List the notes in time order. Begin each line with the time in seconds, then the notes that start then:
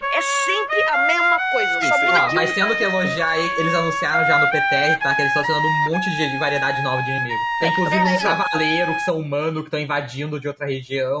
0.01 C#5
0.68 D#5
0.92 F5
1.38 F#5
1.81 F5
2.27 D#5
3.18 C#5
4.12 F5
4.51 G5
5.00 G#5
5.43 A#5
5.92 G#5
7.29 A#5
8.19 G#5